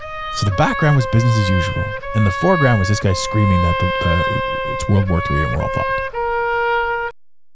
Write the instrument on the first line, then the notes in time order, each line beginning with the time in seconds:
oboe
0.00 D#5
0.50 C#5
0.98 C5
2.01 C#5
3.06 C5
5.06 C#5
5.59 C5
6.12 A#4